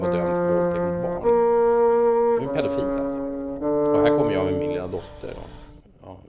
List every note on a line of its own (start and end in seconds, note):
0.00 1.20 F3
1.22 2.42 A#3
2.43 3.59 C#3
3.59 4.79 D3